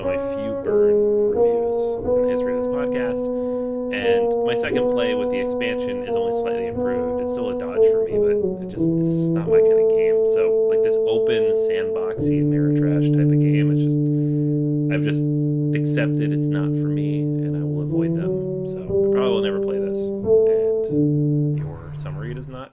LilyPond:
\new Staff \with { instrumentName = "tuba" } { \time 4/4 \tempo 4 = 89 cis'4 gis4 ais4 b4~ | b2 ais4 b4~ | b4 ais4 b4. a8 | gis8 fis8 e4 a2~ |
a2 d2~ | d1~ | d2~ d8 e8 fis4 | g2 a4 d4 | }